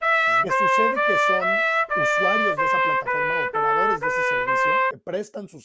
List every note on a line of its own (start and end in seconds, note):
0.01 0.48 E5
0.49 0.95 C5
0.95 1.40 D5
1.40 1.87 E5
1.89 2.57 D5
2.57 3.04 C5
3.06 3.52 B4
3.53 4.00 A4
4.01 4.46 B4
4.46 4.91 C5